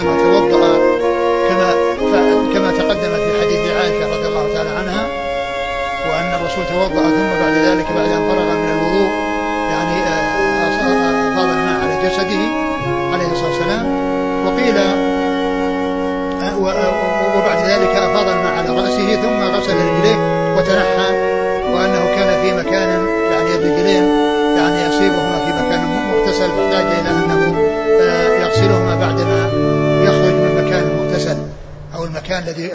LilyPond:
<<
  \new Staff \with { instrumentName = "violin" } { \time 4/4 \tempo 4 = 61 ais'8 c''8 cis''4 dis''2~ | dis''4 f''2 g''4 | gis''1~ | gis''2 fis''2~ |
fis''4 e''2 dis''4 | cis''2 d''4 e''4 | fis''2. e''8 fis''16 g''16 | e''4.~ e''16 d''2~ d''16 | }
  \new Staff \with { instrumentName = "viola" } { \time 4/4 f'4 ais'4 gis'8 ais'8 c''4~ | c''4 cis''4. c''8 ais'4 | c''2. dis''4 | cis''4. b'8 ais'2~ |
ais'4 b'4 cis''4 b'4~ | b'4 ais'4 b'4 a'4~ | a'2 b'4. g'8 | a'4. g'8 fis'2 | }
  \new Staff \with { instrumentName = "saxophone" } { \time 4/4 cis'8 dis'8 f'4 dis'4 gis'4~ | gis'2. dis'4~ | dis'2. gis'8 fis'8~ | fis'8 dis'8 f'4 cis'2~ |
cis'4 gis'4 fis'2 | gis'4 fis'2 e'4 | d'1~ | d'8 b8 cis'4 a2 | }
  \new Staff \with { instrumentName = "tuba" } { \time 4/4 ais2 c'4 gis4~ | gis4 cis'2 dis'4 | gis2~ gis8 g8 c'4 | cis'4 cis4 fis2~ |
fis4 gis4 ais4 b4 | e4 fis4 b4 cis'4 | d'4. cis'8 b8 a8 g8 e8 | a4 a,4 d2 | }
>>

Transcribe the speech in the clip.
وسلم توضأ كما كما تقدم في حديث عائشة رضي الله تعالى عنها وأن الرسول توضأ ثم بعد ذلك بعد أن فرغ من الوضوء يعني آه، أفاض الماء على جسده عليه الصلاة والسلام وقيل آه، وبعد ذلك أفاض الماء على رأسه ثم غسل رجليه وتنحى وأنه كان في مكان يعني الرجلين يعني يصيبهما في مكان مغتسل فاحتاج إلى أنه آه، يغسلهما بعدما يخرج من مكان المغتسل أو المكان الذي